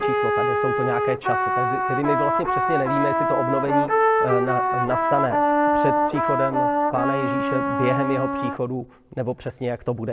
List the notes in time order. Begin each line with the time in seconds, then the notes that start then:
0.00 G#4
1.24 F#4
2.03 E4
2.44 F#4
2.85 E4
3.67 D4
3.88 A4
4.28 G4
4.47 F#4
4.89 E4
5.31 D4
6.13 E4
6.52 D4
6.94 C#4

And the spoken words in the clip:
číslo, tady jsou to nějaké časy. Tedy, tedy my vlastně přesně nevíme, jestli to obnovení eh, na, nastane před příchodem Pána Ježíše, během jeho příchodu, nebo přesně jak to bude.